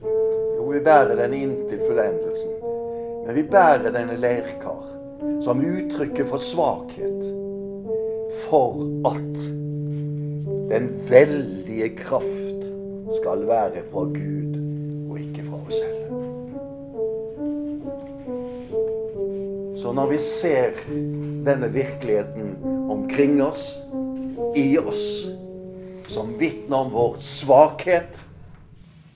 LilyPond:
\new Staff \with { instrumentName = "tuba" } { \time 4/4 \tempo 4 = 69 a4 gis4 a4 ais4 | b4 cis'4 d'4 b4 | g4 a4 d2 | g4 fis4 g4 a4 |
d2 a8 b8 cis'8 a8 | d'8 cis'8 b8 a8 g4 a4 | d4 cis'4 c'4 cis'8 c'8 | ais8 gis8 fis4 gis4 cis4 | }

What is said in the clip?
Jo, vi bærer den inntil fullendelsen. Men vi bærer denne leirkar som uttrykket for svakhet for at den veldige kraft skal være fra Gud og ikke fra oss selv. Så når vi ser denne virkeligheten omkring oss, i oss, som vitner om vår svakhet,